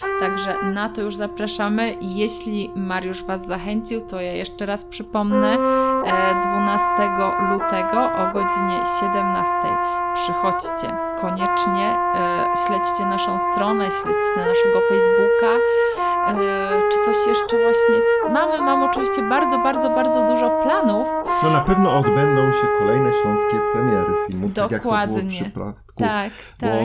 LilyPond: \new Staff \with { instrumentName = "trombone" } { \time 4/4 \tempo 4 = 79 g'4 f'2.~ | f'2. c'4 | f'2 e'4 f'4~ | f'2 e'4 f'4~ |
f'2 g'8 gis'8 ais'4~ | ais'4 f'8 g'8 gis'4 ais'4 | dis'8 f'8 g'8 f'8 dis'2 | f'8 fis'8 gis'2. | }